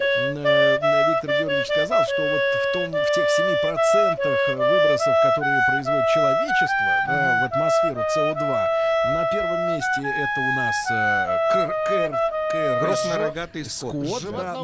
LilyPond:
\new Staff \with { instrumentName = "clarinet" } { \time 4/4 \tempo 4 = 144 cis''4 d''4 e''4 d''8 cis''8 | d''8 e''8 cis''2 d''4~ | d''4 e''4 cis''4 d''4 | e''4 fis''4 e''4. fis''8 |
g''4 fis''4 e''4 dis''4 | e''2.~ e''8 fis''8 | gis''2 fis''4 e''4 | dis''4 e''8 dis''2~ dis''8 | }